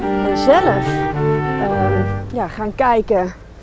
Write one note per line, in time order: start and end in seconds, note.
0.00 0.56 G3
0.00 0.58 D4
0.00 1.13 G4
0.00 0.28 A#4
0.30 0.85 A4
0.58 0.84 C3
0.58 1.13 D#4
0.84 0.98 D3
0.84 1.13 G4
1.01 1.12 D#3
1.12 1.68 D3
1.12 1.41 A3
1.12 1.69 F#4
1.12 1.69 A4
1.45 1.69 C4
1.69 2.28 G2
1.69 2.25 A#3
1.69 2.25 D4
1.69 2.25 G4